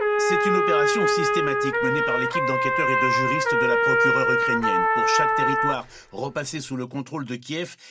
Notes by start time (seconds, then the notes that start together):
0.00 G#4
1.72 A#4
2.33 C5
3.45 A#4
4.62 A4